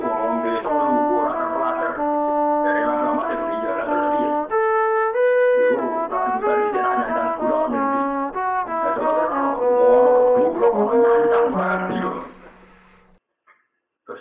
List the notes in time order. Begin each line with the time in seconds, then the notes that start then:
0.00 E4
0.68 D4
1.31 E4
1.96 D4
3.22 E4
3.85 D4
4.50 A4
5.14 B4
5.78 E4
6.10 F#4
6.41 G#4
6.73 F#4
7.07 E4
7.38 D#4
7.69 C#4
8.34 F#4
8.66 E4
8.99 D#4
9.30 C#4
9.57 B3
10.58 A#3
10.73 G#3
10.87 A#3
11.54 F#3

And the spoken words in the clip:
wong desa lugu, rata pelajar. Dari Mas Muhammad ya meninggal. Terus dia. Ibu Nabi Musa di sini nyancang bulak ning di. Eh, cara-cara, ngono bulak ono nyancang banget dia. Terus